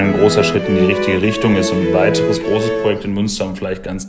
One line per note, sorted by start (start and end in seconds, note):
0.00 0.61 E3
0.00 0.60 B3
0.00 0.60 G#4
0.00 0.57 E5
0.57 0.91 F#3
0.57 0.91 A4
0.57 1.17 D5
0.63 1.21 F#4
0.91 1.23 G#3
0.91 1.21 B4
1.21 1.78 A3
1.21 3.01 E4
1.21 1.83 C#5
1.21 1.53 C#5
1.53 2.10 A4
1.78 2.38 E3
1.78 2.42 B4
2.10 2.40 G#4
2.41 3.02 A3
2.41 3.01 A4
2.41 3.02 C#5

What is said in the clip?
ein großer Schritt in die richtige Richtung ist. Und ein weiteres großes Projekt in Münster, um vielleicht ganz